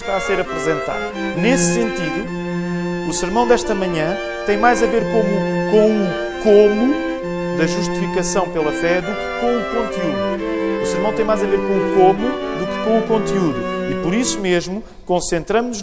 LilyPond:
<<
  \new Staff \with { instrumentName = "violin" } { \time 4/4 \tempo 4 = 133 f''4 e''4 f''8 g''8 gis''4 | g''4 a''2.~ | a''4 g''2 a''4~ | a''4 g''2. |
a''2. g''4 | f''4 e''4 d''4 c''4~ | c''4 b'2 d''4~ | d''4 cis''2. | }
  \new Staff \with { instrumentName = "violin" } { \time 4/4 cis''4 c''2.~ | c''1 | d''2 c''2~ | c''8. e''16 d''4 c''2~ |
c''1 | d''4. c''4 b'8 a'4~ | a'4 g'2 fis'4 | b'8 a'8 g'4 fis'4. e'8 | }
  \new Staff \with { instrumentName = "viola" } { \time 4/4 ais'8 gis'8 g'4 gis'8 e'8 f'4~ | f'8 e'8 f'2.~ | f'2 e'4 f'4~ | f'2. e'4 |
f'2. e'4 | g'2~ g'8. f'16 e'4 | d'2 e'4 d'8 cis'8 | b2. ais4 | }
  \new Staff \with { instrumentName = "cello" } { \time 4/4 ais4 c'8 ais8 gis8 g8 f4 | c'4 f2 f'8 e'8 | d'8 c'8 ais4 c'4 f4~ | f4 ais4 c'2 |
f2. c'4 | b4 c'4 g4 a8 g8 | fis8 d8 g4 fis8 e8 b8 a8 | g8 fis8 e4 fis2 | }
>>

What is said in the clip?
está a ser apresentado. Nesse sentido, o sermão desta manhã tem mais a ver como, com o como da justificação pela fé do que com o conteúdo. O sermão tem mais a ver com o como do que com o conteúdo. E por isso mesmo, concentramos-nos